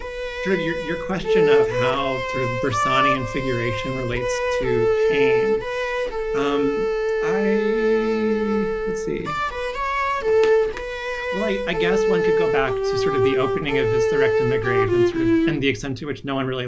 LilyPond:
\new Staff \with { instrumentName = "viola" } { \time 4/4 \tempo 4 = 123 b'2~ b'8 a'4 b'8 | c''4. d''4 c''4.~ | c''8 b'4 a'2 b'8~ | b'8 a'2.~ a'8~ |
a'2. d''8 b'8 | cis''4 a'4 b'2 | a'2 g'2 | a'2 g'8 f'8 e'4 | }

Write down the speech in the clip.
sort of your, your question of how sort of Bersanian figuration relates to pain, um, I let's see. Well, I, I, guess one could go back to sort of the opening of his The Rectum a Grave and sort of and the extent to which no one really